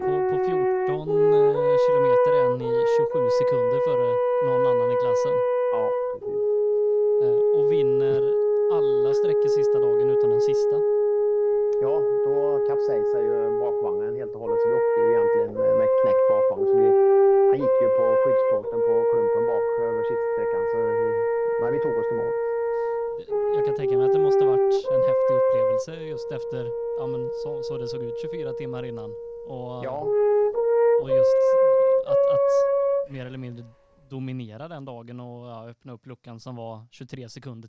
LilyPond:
\new Staff \with { instrumentName = "horn" } { \time 4/4 \tempo 4 = 58 fis'4 gis'8 b'4 ais'8 b'4~ | b'2 gis'2~ | gis'1~ | gis'2 ais'4 c''4 |
g'4 c''4 ais'2~ | ais'2~ ais'8 gis'8 g'4 | c''4 ais'2.~ | ais'4 gis'8 ais'8 c''4 cis''4 | }